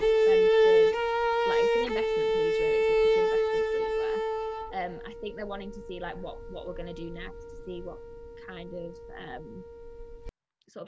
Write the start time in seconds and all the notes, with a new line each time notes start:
0.00 A4
0.93 A#4
1.88 A4
4.69 A#4